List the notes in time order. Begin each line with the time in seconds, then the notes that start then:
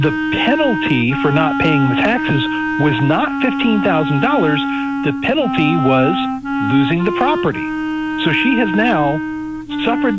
0.00 D#4
1.07 C#4
2.12 D#4
3.20 C#4
5.37 C4
6.40 C#4
6.95 F4
7.49 D#4
9.65 D4